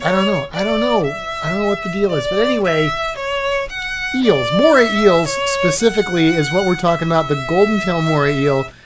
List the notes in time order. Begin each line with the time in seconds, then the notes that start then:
0.00 C#5
0.54 D5
1.03 E5
2.08 D5
2.64 E5
3.15 C#5
3.69 F#5
4.24 D5
4.74 E5
5.25 C#5
5.78 F#5
6.86 E5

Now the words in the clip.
I don't know. I don't know. I don't know what the deal is. But anyway, eels, moray eels specifically is what we're talking about. The golden tail moray eel.